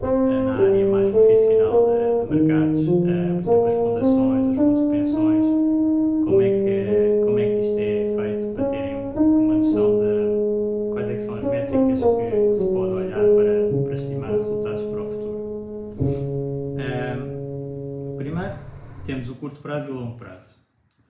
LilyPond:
\new Staff \with { instrumentName = "tuba" } { \time 4/4 \tempo 4 = 105 c'4 g4 a4 ais4 | dis4 f4 ais4 c'4 | d'4 dis'2 g4 | gis2. cis'4 |
dis'4 gis2. | cis'8 c'8 ais8 gis8 fis4 gis4 | cis4 gis2. | cis1 | }